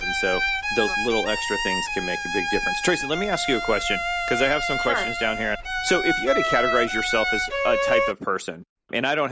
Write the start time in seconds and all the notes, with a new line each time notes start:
0.00 G5
0.62 G#5
1.10 G5
1.25 A#5
1.86 G#5
3.12 F5
5.64 F#5
6.26 E5
6.87 F#5
7.50 C#5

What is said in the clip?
And so those oh. little extra things can make a big difference. Tracy, let me ask you a question because I have some questions sure. down here. So if you had to categorize yourself as a type of person, and I don't